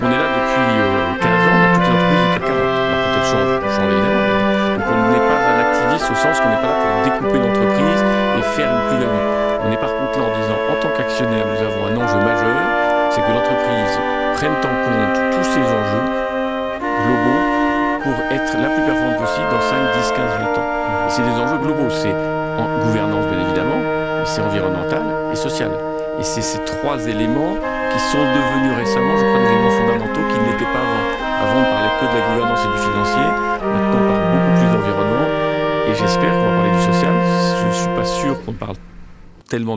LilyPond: <<
  \new Staff \with { instrumentName = "clarinet" } { \time 4/4 \tempo 4 = 50 c''4. d''8 e''4 d''4 | f''4 e''4 d''4 e''8 d''8 | cis''2 d''2 | dis''2 ais''4 g''4 |
f''2 g''2~ | g''2. gis''4 | ais''4 gis''4 g''4 f''4 | dis''4 d''4 c''2 | }
  \new Staff \with { instrumentName = "oboe" } { \time 4/4 g'4 a'8 b'8 c''4 b'4 | a'4 g'8 a'8 b'2 | a'2 f'4 g'4~ | g'2 ais'2 |
c''4 ais'2.~ | ais'2. c''4 | cis''4 c''2. | ais'1 | }
  \new Staff \with { instrumentName = "trombone" } { \time 4/4 e'4 f'4 g'2 | c'8 d'8 e'8 fis'8 g'8 f'8 e'4~ | e'2 d'2 | c'2 f'4 dis'4~ |
dis'4 d'4 dis'2~ | dis'1 | ais4 c'8 cis'8 dis'4 f'4 | g'2 f'2 | }
  \new Staff \with { instrumentName = "cello" } { \time 4/4 c'4 f4 c4 g4 | a8 b8 c'4 g4 gis4 | a2 ais4 b4 | c'2 d'4 dis'4 |
a4 ais4 dis2~ | dis2 dis'4 c'4 | g4 gis8 ais8 c'8 ais8 gis4 | g8 f8 dis4 f2 | }
>>